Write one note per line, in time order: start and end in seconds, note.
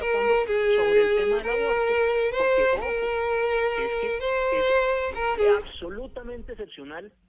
0.00 0.47 A#4
0.47 1.40 G#4
1.43 2.31 A#4
2.31 2.78 C5
2.81 4.19 A#4
4.19 5.12 C5
5.15 5.37 A#4
5.37 5.61 G#4